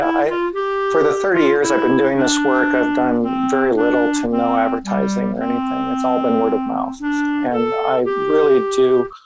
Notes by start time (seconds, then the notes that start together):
0.00 E4
0.27 F4
0.52 G4
1.31 F4
1.60 E4
2.14 D4
3.21 C4
3.74 D4
4.29 C4
4.82 G3
5.37 C4
6.99 D4
7.50 A4
8.03 G4